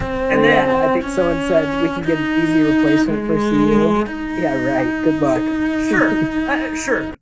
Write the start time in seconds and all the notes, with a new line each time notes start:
0.00 C4
1.02 C#4
2.04 D#4
3.06 G#3
4.06 D#4